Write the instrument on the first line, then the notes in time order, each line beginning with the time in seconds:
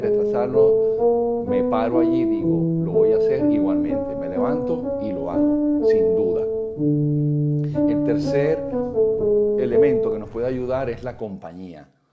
tuba
0.00 G#3
0.52 A3
0.98 A#3
1.46 B3
1.92 E4
2.41 E3
2.92 A3
3.38 D4
3.88 C#4
4.35 B3
4.82 C#4
5.32 D4
5.80 A3
6.77 D3
7.74 D4
8.24 C#4
8.71 B3
8.94 A3
9.19 G#3
9.72 A3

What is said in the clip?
retrasarlo, me paro allí y digo, lo voy a hacer igualmente. Me levanto y lo hago, sin duda. El tercer elemento que nos puede ayudar es la compañía.